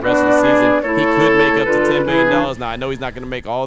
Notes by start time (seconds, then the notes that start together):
0.00 B3 D4 F#4 D5
0.41 G#4
0.82 A3 E4 A4 C#5
1.64 D3 F4 B4
2.06 E3 E4 G#4
2.26 D4